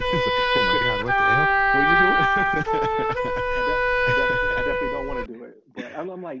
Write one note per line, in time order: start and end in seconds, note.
0.00 1.04 B4
1.07 2.65 G4
2.66 3.15 A4
3.15 5.25 B4